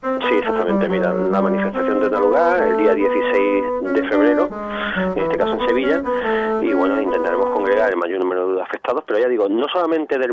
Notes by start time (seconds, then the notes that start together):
0.02 C4
0.20 B3
0.43 A3
0.67 G3
0.87 F#3
1.29 G3
1.72 C4
2.12 B3
2.56 A3
2.98 B3
3.83 C#4
4.10 D4
4.49 G#3
4.95 F#3
5.16 E3
5.38 A3
5.57 B3
5.81 C#4
6.03 B3
6.22 A3
6.64 C#4
7.05 B3